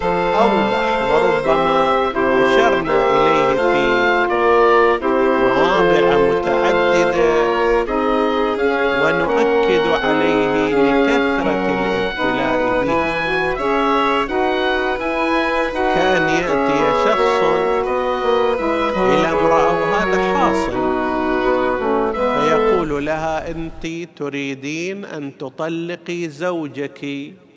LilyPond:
<<
  \new Staff \with { instrumentName = "oboe" } { \time 4/4 \tempo 4 = 84 f''2 e''4 c''4 | e''4 f''4 d''4 c''4~ | c''4 f''4 cis''4 dis''4 | f''4 fis''2 f''4 |
fis''2 gis''4 e''4 | fis''4 gis''4 fis''4 e''4~ | e''4 dis''4 e''8 dis''8 cis''4~ | cis''4 b'2 e''4 | }
  \new Staff \with { instrumentName = "violin" } { \time 4/4 c''2. g'4 | c''2 ais'4 g'4 | a'4 c''4 ais'4 gis'4~ | gis'4 ais'4 gis'2 |
ais'4 b'2 cis''4 | b'2. cis''4~ | cis''4 b'2. | ais'4 fis'2 b'8 a'8 | }
  \new Staff \with { instrumentName = "saxophone" } { \time 4/4 a'2 g'4 e'4 | g'4 f'2 e'4 | f'2. dis'4 | cis'2 dis'4 cis'4~ |
cis'4 dis'4 e'8 fis'8 gis'4 | fis'4 e'4 fis'4 gis'4 | fis'2 e'8 fis'8 gis'4 | fis'8 e'8 dis'4. cis'8 b4 | }
  \new Staff \with { instrumentName = "bassoon" } { \time 4/4 f8 g8 a8 ais8 c'4 c4 | ais4 a4 ais4 c'4 | f4 a4 ais4 c'4 | cis'4 ais4 c'4 cis'4 |
fis4 b4 e4 cis'4 | dis'4 e'4 dis'4 cis'8 b8 | ais4 b8 ais8 gis8 fis8 e4 | fis4 b,4 b8 a8 gis4 | }
>>